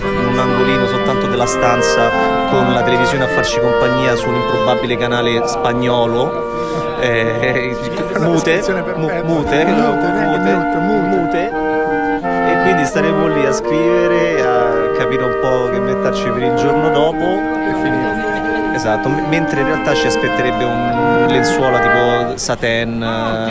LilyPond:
<<
  \new Staff \with { instrumentName = "flute" } { \time 4/4 \tempo 4 = 86 d''2 dis''4 f''4~ | f''8 dis''8 d''4 c''4 d''4~ | d''1~ | d''4. f''2~ f''8~ |
f''8 g''4 f''4 dis''4 d''8~ | d''8 dis''2. f''8~ | f''8 g''2.~ g''8~ | g''4 f''2 dis''4 | }
  \new Staff \with { instrumentName = "oboe" } { \time 4/4 b'2 c''2 | ais'8 a'8 ais'4 c''4 ais'4~ | ais'1~ | ais'1~ |
ais'4. a'4 ais'4.~ | ais'1~ | ais'1 | c''2 ais'8 gis'8 g'4 | }
  \new Staff \with { instrumentName = "clarinet" } { \time 4/4 g'2. c'4 | f'1~ | f'1~ | f'4. d'2~ d'8~ |
d'8 dis'8 d'8 c'4 g'4 f'8~ | f'8 g'2. d'8~ | d'8 dis'2.~ dis'8~ | dis'2 d'4 ais4 | }
  \new Staff \with { instrumentName = "bassoon" } { \time 4/4 g2 c'8 ais8 a8 g8 | f4 ais4 a4 ais4~ | ais1~ | ais1~ |
ais8 dis4 f4 g8 a8 ais8~ | ais8 dis2 g4 ais8~ | ais8 dis'2. d'8 | c'8 ais8 gis4 ais4 dis4 | }
>>